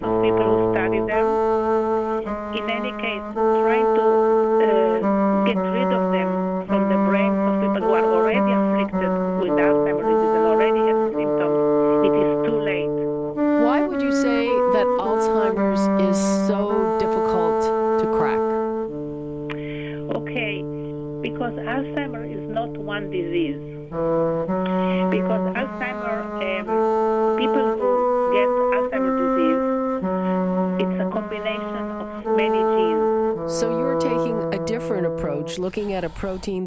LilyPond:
\new Staff \with { instrumentName = "bassoon" } { \time 4/4 \tempo 4 = 54 a,4 a4 gis4 a4~ | a8 g8 fis4 g4 a8 g8 | fis8 d8 a4 d2 | d'8 cis'8 b8 a8 g4 a4~ |
a4 d2.~ | d4. e8 fis4 gis4 | a4 b4 c'4 fis4 | gis4 a4 e2 | }